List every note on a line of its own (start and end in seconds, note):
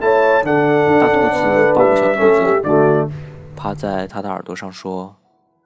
0.00 0.43 A3
0.00 0.43 E4
0.00 0.45 C#5
0.00 0.44 A5
0.43 0.86 D3
0.43 2.15 D4
0.43 1.32 A4
0.43 1.76 F#5
0.86 1.08 D4
1.13 1.33 C#4
1.32 1.54 B3
1.32 2.19 B4
1.54 1.76 A3
1.76 2.19 G3
1.76 2.63 E5
2.15 2.62 A3
2.15 2.59 C#4
2.15 2.41 A4
2.44 2.65 G4
2.63 3.07 D3
2.63 3.10 A3
2.63 3.09 F#4
2.63 3.07 D5